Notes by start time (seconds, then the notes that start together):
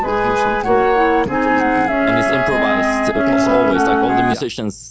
0.00 G#3 G#4 B4 G#5
0.62 A#3 F#4 C#5 F#5
0.95 E4
1.26 C4 D#4 G#4 G#5
1.59 F#5
1.87 C#4 E5
2.49 G#3 C4 D#5
3.12 C#4 E5
3.44 B3
3.72 A3 F#4 F#5
4.07 G#3 G#4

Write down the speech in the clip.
will hear something totally new, and it's what- improvised uh, Exactly. always. Like all the Yeah. musicians